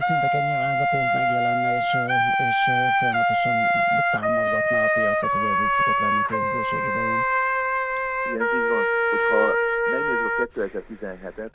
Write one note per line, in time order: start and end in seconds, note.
0.00 2.08 F5
2.08 3.13 G5
3.13 4.19 F5
4.22 5.22 D#5
5.22 6.28 C#5
6.32 8.39 C5
8.39 10.50 A#4